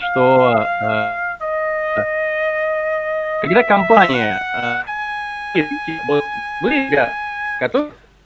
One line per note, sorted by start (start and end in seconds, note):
0.00 1.40 F5
1.40 3.46 D#5
3.46 4.13 E5
4.13 4.83 F#5
4.86 7.65 G#5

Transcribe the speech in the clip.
что э, когда компания э, вот вы, ребят, которые